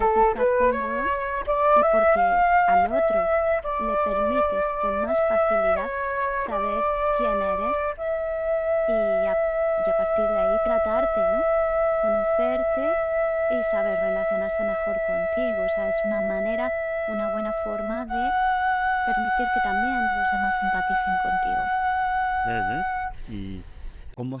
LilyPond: \new Staff \with { instrumentName = "flute" } { \time 4/4 \tempo 4 = 83 a'8 b'8 cis''4 d''8 e''8 f''4 | e''4 d''2 e''4 | cis''4 d''2 e''4~ | e''1~ |
e''1~ | e''1~ | e''4 fis''2.~ | fis''1 | }